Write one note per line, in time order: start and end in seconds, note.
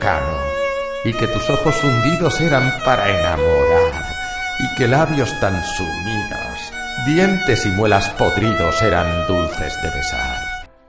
0.01 1.12 C#5
1.12 1.65 D#5
1.65 2.21 E5
2.24 2.78 F#5
2.78 3.34 D#5
3.36 3.92 B4
3.92 5.04 F#5
5.05 6.71 G#5
6.71 7.84 F#5
7.84 8.12 G#5
8.16 8.42 F#5
8.42 8.96 E5
8.96 9.51 D#5
9.51 10.63 F#5